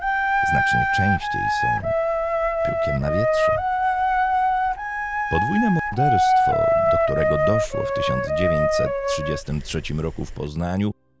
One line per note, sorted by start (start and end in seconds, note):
0.00 1.18 G5
1.20 1.79 G#5
1.82 2.99 E5
3.00 3.56 D#5
3.56 4.74 F#5
4.76 5.94 G#5
5.95 6.51 F#5
6.51 7.06 E5
7.06 7.65 D#5
7.70 8.26 C#5
8.26 8.85 D#5
8.85 9.44 C#5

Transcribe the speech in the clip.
Znacznie częściej są pyłkiem na wietrze. Podwójne morderstwo, do którego doszło w 1933 roku w Poznaniu,